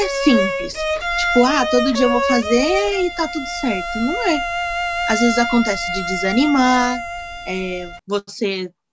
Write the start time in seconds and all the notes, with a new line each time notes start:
0.00 C#5
0.74 D#5
1.00 F5
1.45 D#5
1.94 C#5
2.42 D#5
2.91 F5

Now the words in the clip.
é simples. Tipo, ah, todo dia eu vou fazer e tá tudo certo. Não é. Às vezes acontece de desanimar, é, você